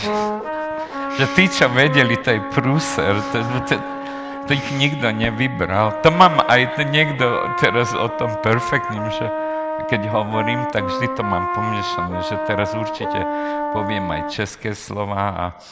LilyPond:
\new Staff \with { instrumentName = "trombone" } { \time 4/4 \tempo 4 = 134 gis4 dis'4 cis'2 | c'4 cis'2.~ | cis'1~ | cis'4 dis'2. |
f'2 dis'4 f'4 | dis'2. d'4 | c'4 f'2 dis'4~ | dis'4 d'2. | }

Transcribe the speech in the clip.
že tí, čo vedeli, to je prúser, to, to, to ich nikto nevybral. To mám aj niekto teraz o tom perfektným, že keď hovorím, tak vždy to mám pomiešané, že teraz určite poviem aj české slova a